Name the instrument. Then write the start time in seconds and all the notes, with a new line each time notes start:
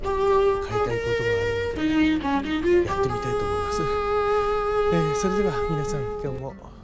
viola
0.03 G4
0.70 G#4
0.89 A#4
1.76 D#4
2.21 C#4
2.44 D#4
2.63 F4
2.88 G4
3.09 G#4